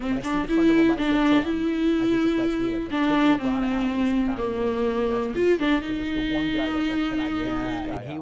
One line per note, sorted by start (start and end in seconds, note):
0.00 0.21 C4
0.23 0.47 D4
0.48 0.97 E4
0.97 1.44 D4
1.44 2.89 E4
2.90 3.38 D4
3.38 4.35 C4
4.37 5.34 A#3
5.35 5.59 F4
5.59 5.81 D4
5.81 7.97 D#4